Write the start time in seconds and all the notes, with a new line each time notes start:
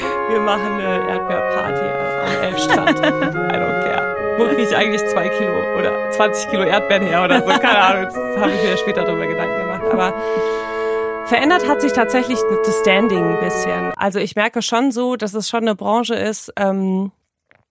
0.00 C#4 F4 G#4 C#5
0.82 F#3 F#4 A#4
1.25 C5 D#5
1.65 C#3 G#4 C#5 F5
2.49 D#3 F#4 F#5
2.92 C5
3.33 F3 G#4 C#5 F5
3.74 F#3
4.15 G#3 D#5
5.03 C5
6.45 C#4 C#5
6.64 E5
7.27 A#3 F#4 F#5
8.13 B3 B4 D#5
8.54 A3
8.93 G#3 E4 E5
9.78 A3 A4 C#5
11.44 G#3 B4
12.28 A3 A4 C#5
13.13 G#3 F#4 D#5
13.53 F#3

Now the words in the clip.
Wir machen eine Erdbeerparty am am Elbstrand. I don't care. Wo kriege ich eigentlich zwei Kilo oder 20 Kilo Erdbeeren her oder so? Keine Ahnung, das habe ich mir später drüber Gedanken gemacht. Aber verändert hat sich tatsächlich das Standing ein bisschen. Also ich merke schon so, dass es schon eine Branche ist, ähm,